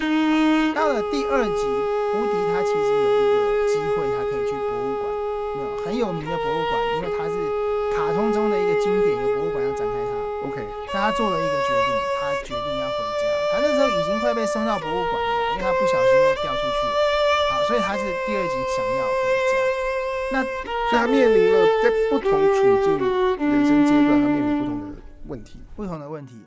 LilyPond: \new Staff \with { instrumentName = "violin" } { \time 4/4 \tempo 4 = 77 dis'4 gis'2.~ | gis'1 | ais'4 gis'2.~ | gis'2 cis''2 |
d''2. ais'4 | c''4 d''2 c''4~ | c''2~ c''8 ais'8 a'4~ | a'8 g'4 fis'8 d'2 | }